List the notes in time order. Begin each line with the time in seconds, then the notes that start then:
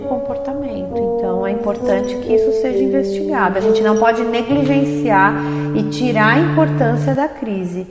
0.00 C#4
0.91 A#3
1.80 B3
2.27 A3
2.69 G3
3.59 A3
4.51 D3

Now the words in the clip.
comportamento. Então é importante que isso seja investigado. A gente não pode negligenciar e tirar a importância da crise.